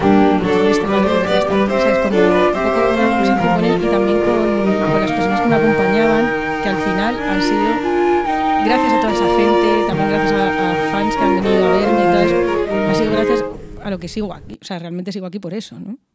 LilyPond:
<<
  \new Staff \with { instrumentName = "flute" } { \time 4/4 \tempo 4 = 142 g'4 d''2. | e''4 d''4 e''4 f''4~ | f''8 d''16 dis''16 d''2 dis''4 | f''4 g''2.~ |
g''4 gis''8 ais''4 gis''4 g''8~ | g''8 a''4 ais''2 g''8~ | g''2 ais''4 dis''4 | f''4 cis''4 dis''4 c''4 | }
  \new Staff \with { instrumentName = "violin" } { \time 4/4 d'4 a'4 b'8 c''8 d''8 b'8 | c''4 a'8 b'8 c''2 | ais'8 a'8 ais'2.~ | ais'1~ |
ais'1~ | ais'8 c''4 d''2 ais'8~ | ais'2. a'8 ais'8 | c''4. ais'16 gis'16 ais'4 gis'4 | }
  \new Staff \with { instrumentName = "viola" } { \time 4/4 ais4 d'4 g'2~ | g'4 f'4 g'4 c'4 | f'2. dis'4~ | dis'8 d'8 dis'2.~ |
dis'4. f'8 dis'8 f'4 dis'8~ | dis'4. f'2 dis'8~ | dis'2~ dis'8 f'8 fis'4 | f'2 dis'2 | }
  \new Staff \with { instrumentName = "double bass" } { \time 4/4 g4 fis4 g8 a8 b8 g8 | c'4 d'4 c'8 ais8 a8 g8 | f4 ais4 gis4 g8 dis8 | ais4 dis2. |
dis'4 d'2~ d'8 dis'8~ | dis'8 c'4 ais2 dis8~ | dis4. dis'4 cis'8 c'8 ais8 | a8 f8 ais8 gis8 g8 dis8 gis4 | }
>>